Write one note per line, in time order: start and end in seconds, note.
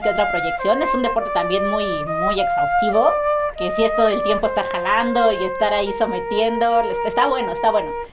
0.01 0.58 F5
0.58 1.17 C5
1.18 2.06 D5
2.06 2.35 D#5
2.36 2.92 F5
2.92 3.51 D5
3.55 4.11 D#5
4.11 4.40 D5
4.42 5.85 C5
5.85 8.06 A#4